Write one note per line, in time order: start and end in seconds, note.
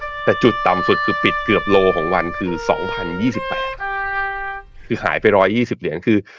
0.00 2.46 D5
2.46 3.32 A#4
3.33 3.76 C5
3.78 4.65 G4